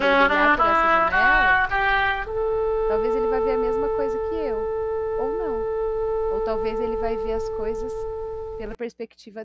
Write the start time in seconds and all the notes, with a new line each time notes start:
0.00 C#4
0.28 D4
0.58 E4
1.11 F#4
1.70 G4
2.26 A4